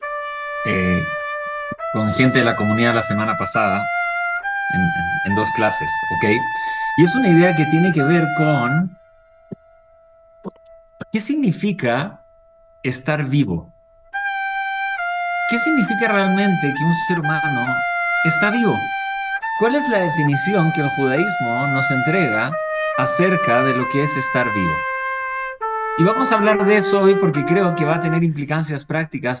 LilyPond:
\new Staff \with { instrumentName = "trumpet" } { \time 4/4 \tempo 4 = 68 d''2 e''2 | f''4 g''4 a''2 | g''4 f''4 e''2~ | e''1 |
g''4 f''4 g''4 a''8 g''8 | f''4 g''4 a''4 g''4 | f''4. dis''8 d''4 c''4~ | c''4 a'4 g'4 f'4 | }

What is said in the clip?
eh, con gente de la comunidad la semana pasada en, dos clases, ¿ok? Y es una idea que tiene que ver con qué significa estar vivo. ¿Qué significa realmente que un ser humano está vivo? ¿Cuál es la definición que el judaísmo nos entrega acerca de lo que es estar vivo? Y vamos a hablar de eso hoy porque creo que va a tener implicancias prácticas